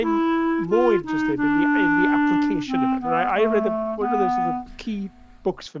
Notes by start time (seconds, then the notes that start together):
0.00 E4
0.68 F4
1.03 D#4
1.35 D4
2.66 C4
2.99 B3
3.33 A3
3.98 B3